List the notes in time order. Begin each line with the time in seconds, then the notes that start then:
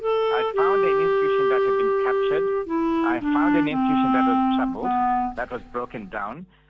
0.00 A4
0.53 G4
2.65 E4
3.19 D4
3.69 C4
4.80 B3